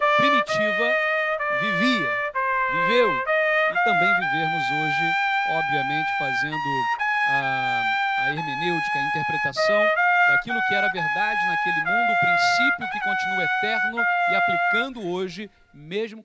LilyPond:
\new Staff \with { instrumentName = "trumpet" } { \time 4/4 \tempo 4 = 129 d''4 dis''2 d''4~ | d''4 c''2 dis''4 | f''4 g''2.~ | g''2 ais''4 gis''4 |
g''2 gis''2~ | gis''8 dis''4 f''4 fis''4 gis''8~ | gis''4. f''2 fis''16 gis''16 | fis''2 f''2 | }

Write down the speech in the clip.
primitiva vivia, viveu, e também vivermos hoje, obviamente, fazendo a, a hermenêutica, a interpretação daquilo que era verdade naquele mundo, o princípio que continua eterno e aplicando hoje, mesmo